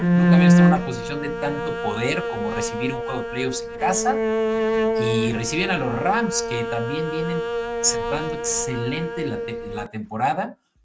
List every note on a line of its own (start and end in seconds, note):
0.00 0.76 F3
0.76 3.78 A#3
3.78 5.30 A3
5.30 9.86 A#3